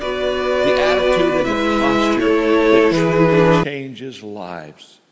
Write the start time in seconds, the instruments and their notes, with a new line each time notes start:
0.00 cello B3, viola F#4, violin B4 D5
1.44 cello G#3, viola E4, violin E5
2.18 cello A3, violin A4 C#5
2.91 cello E3, violin G#4 B4
3.31 viola D4